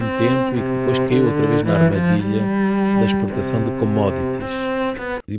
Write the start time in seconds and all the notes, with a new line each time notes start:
0.00 C4
0.55 C3
1.10 D3
1.65 E3
1.94 F3
2.19 G3
3.31 C3
4.41 C4
4.97 B3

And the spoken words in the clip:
um tempo e que depois caiu outra vez na armadilha da exportação de commodities. E,